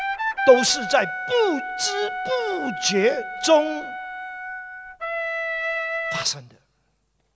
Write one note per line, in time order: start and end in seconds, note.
0.00 0.16 G5
0.18 0.33 A5
0.36 0.68 G5
0.68 5.00 F#5
5.00 6.25 E5